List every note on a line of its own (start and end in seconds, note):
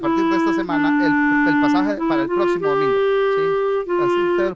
0.00 0.65 E4
0.67 1.96 D4
1.96 2.27 E4
2.27 2.59 F4
2.60 3.85 G4
3.85 4.50 F4